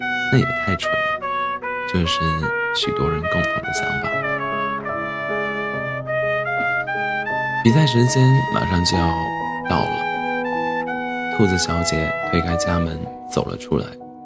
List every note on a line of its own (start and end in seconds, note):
0.00 0.40 F#5
0.40 0.80 E5
0.82 1.21 D#5
1.21 1.61 C#5
1.62 2.02 B4
2.03 2.41 C#5
2.41 2.81 A#4
2.82 3.22 G#4
3.22 3.62 D#5
3.63 4.03 F#5
4.03 4.22 E5
4.22 4.39 D5
4.39 4.79 C#5
4.84 6.05 D5
6.06 6.44 D#5
6.44 6.85 F5
6.86 7.25 G5
7.25 7.64 A5
7.64 9.64 A#5
9.64 10.44 G5
10.44 10.84 A5
10.86 11.66 F#5
11.67 12.48 E5
12.49 12.89 D5